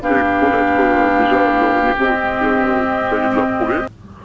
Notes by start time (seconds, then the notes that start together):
0.00 B3 D4 G4 F5
1.97 C4 D#5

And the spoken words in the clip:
fait connaître euh, déjà le haut niveau qu'il s'agit de la Pro B.